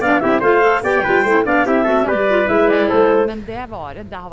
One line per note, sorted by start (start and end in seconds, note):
0.00 0.21 B3
0.00 0.20 D4
0.00 0.21 D5
0.00 0.19 F5
0.19 0.41 C4
0.19 0.41 E4
0.19 0.40 G4
0.19 0.40 E5
0.40 0.82 A3
0.40 0.61 F4
0.40 0.81 C5
0.40 0.83 F5
0.61 0.81 A4
0.82 1.03 B3
0.82 1.04 G4
0.82 1.03 D5
0.82 1.45 G5
1.03 1.24 G3
1.03 1.25 F4
1.03 1.22 B4
1.22 1.45 A3
1.22 1.44 E4
1.22 1.43 C5
1.44 1.66 B3
1.44 1.64 D4
1.44 1.66 D5
1.44 1.66 F5
1.64 2.05 C4
1.64 1.84 E4
1.64 1.83 G4
1.64 2.07 E5
1.83 2.04 F#4
1.83 2.04 A4
2.04 2.46 G3
2.04 2.24 G4
2.04 2.88 B4
2.04 2.48 D5
2.29 2.45 F4
2.45 2.89 G#3
2.45 3.27 E4
2.45 2.68 E5
2.68 2.88 D5
2.88 3.32 A3
2.88 3.30 A4
2.88 3.29 C5